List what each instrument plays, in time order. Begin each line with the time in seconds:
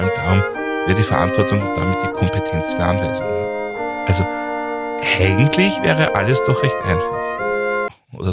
0.00 tuba A#3, trombone A#4, horn C#5, trumpet F5
0.27 trombone G#4, horn C5
0.53 tuba D#4, trombone G4, horn A#4, trumpet G5
1.06 tuba C4, horn C5, trumpet D#5
1.58 tuba D4, trombone F4, horn A#4, trumpet F5
2.12 trombone D#4, tuba D#4, trumpet G5
2.67 tuba C4, horn C5
3.20 tuba G#3, trumpet F5
3.75 tuba A#3, trombone D4, horn A#4
5.19 tuba D#4, trombone D#4, trumpet G5
5.51 tuba D4
5.74 tuba C4, horn C5
6.05 tuba A#3
6.27 tuba A3, trombone F4, trumpet F5
6.58 trumpet D#5
6.82 tuba A#3, horn A#4, trumpet C#5
7.12 trumpet D#5
7.35 tuba G#3, horn C5, trumpet F5